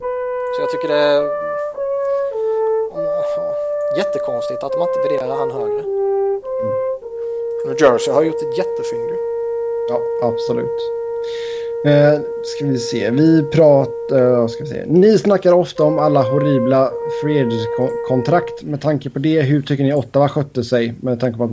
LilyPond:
\new Staff \with { instrumentName = "horn" } { \time 4/4 \tempo 4 = 103 b'2 d''4 cis''4 | a'4 d''2. | c''4 ais'8 gis'8 g'4 c''4 | ais'1~ |
ais'1~ | ais'1~ | ais'2. c''4~ | c''4 ais'2. | }